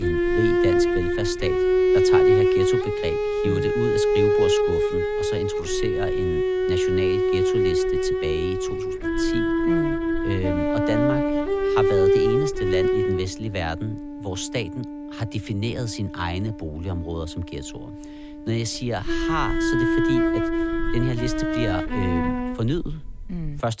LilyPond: \new Staff \with { instrumentName = "viola" } { \time 4/4 \tempo 4 = 85 f'2 fis'2 | gis'1 | fis'1~ | fis'8. e'2 d'4~ d'16~ |
d'16 g'4. fis'4 d'4~ d'16~ | d'1~ | d'2. e'4~ | e'2 dis'4 b4 | }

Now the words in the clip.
en rig dansk velfærdsstat, der tager det her ghetto-begreb, hiver mm. det ud af skrivebordskuffen, og så introducerer en national ghetto-liste tilbage i 2010. Mm. Øhm, og Danmark har været det eneste land i den vestlige verden, hvor staten har defineret sine egne boligområder som ghettoer. Når jeg siger har, så er det fordi, at den her liste bliver øh, fornyet Mm. 1.